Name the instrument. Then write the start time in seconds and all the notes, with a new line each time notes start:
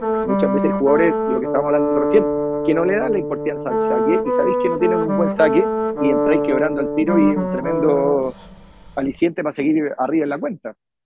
bassoon
0.00 A3
0.26 G3
0.84 A3
1.41 D3
3.67 A3
4.23 B3
4.79 A3
5.06 G3
5.36 A3
5.95 D3
7.05 G3
7.35 F#3
7.61 E3